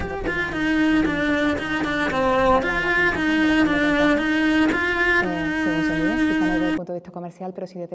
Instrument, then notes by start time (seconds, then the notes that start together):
cello
0.00 G4
0.27 F4
0.52 D#4
1.05 D4
1.58 D#4
1.84 D4
2.10 C4
2.62 F4
3.15 D#4
3.66 D4
4.17 D#4
4.71 F4
5.24 D#4